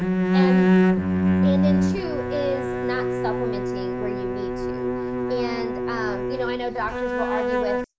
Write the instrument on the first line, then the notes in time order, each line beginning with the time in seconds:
cello
0.00 F#3
0.97 F#2
1.96 B2
6.90 B3